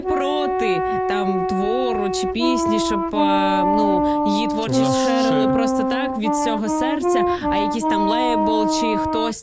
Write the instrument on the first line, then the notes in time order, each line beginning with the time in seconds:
saxophone
0.00 F#4
2.35 E4
3.10 D4
4.66 C4
6.21 D4
6.62 D#4
6.98 F4
7.38 D4
7.77 D#4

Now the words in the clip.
проти там твору чи пісні, щоб е, ну її творчість шерили ще- просто так від всього серця, а якийсь там лейбл чи хтось